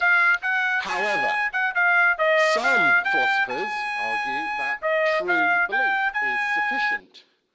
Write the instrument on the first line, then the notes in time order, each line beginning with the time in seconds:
trumpet
0.00 F5
0.42 F#5
0.88 G#5
1.52 F#5
1.74 F5
2.18 D#5
2.63 F5
3.04 G5
3.49 G#5
4.81 D#5
5.27 F5
5.71 G5
6.13 G#5